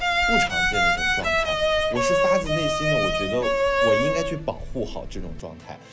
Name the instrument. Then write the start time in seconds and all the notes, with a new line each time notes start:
violin
0.00 F5
0.49 F#5
0.73 F5
0.97 F#5
1.24 E5
1.44 D#5
1.95 C#5
2.45 D#5
3.42 C#5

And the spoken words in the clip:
不常见的一种状态。我是发自内心的，我觉得我应该去保护好这种状态，